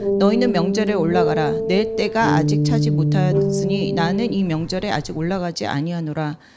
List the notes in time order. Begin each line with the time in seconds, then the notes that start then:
0.00 G3
1.10 A3
2.21 D3
3.29 G3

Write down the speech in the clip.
너희는 명절에 올라가라. 내 때가 아직 차지 못하였으니 나는 이 명절에 아직 올라가지 아니하노라.